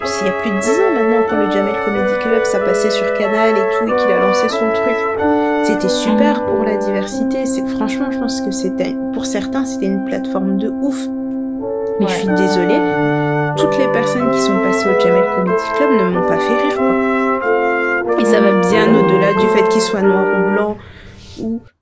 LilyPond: <<
  \new Staff \with { instrumentName = "trumpet" } { \time 4/4 \tempo 4 = 93 e''2 fis''2 | e''2 d''4 e''4 | fis''4 g''2.~ | g''1~ |
g''2. fis''4~ | fis''4 d''4 e''2 | c''4 d''4 e''4 f''4 | d''4 c''2 ais'4 | }
  \new Staff \with { instrumentName = "horn" } { \time 4/4 cis''2 d''2~ | d''4 cis''4 b'4 a'4~ | a'4 b'2 c''4~ | c''1~ |
c''2 a'2~ | a'4 b'4 g'8 a'8 b'4 | a'4 g'2 f'4~ | f'4 g'4 a'4 g'4 | }
  \new Staff \with { instrumentName = "trombone" } { \time 4/4 gis'4 a'2 b'4~ | b'4 a'4 fis'4 e'4 | d'2. e'4~ | e'1~ |
e'2. d'4~ | d'2 c'4 b4 | e'4 d'4 c'2 | ais2 a4 d'4 | }
  \new Staff \with { instrumentName = "tuba" } { \time 4/4 cis'4 a4 d'8 cis'8 b8 a8 | gis4 a4 b4 cis'4 | d'4 b4 g4 c'4~ | c'1~ |
c'2 cis'4 d'4 | d4 g4 c'4 gis4 | a4 b4 c'4 a4 | ais4 e4 fis4 g4 | }
>>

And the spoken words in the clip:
il y a plus de dix ans maintenant, quand le Jamel Comedy Club, ça passait sur Canal et tout, et qu'il a lancé son truc. C'était super Mhm. pour la diversité. C'est, franchement, je pense que c'était, pour certains, c'était une plateforme de ouf. Mais je suis désolée, ouais. Toutes les personnes qui sont passées au Jamel Comedy Club ne m'ont pas fait rire, quoi. Et ça va Mhm. bien au-delà du fait qu'ils soient noirs ou blancs ou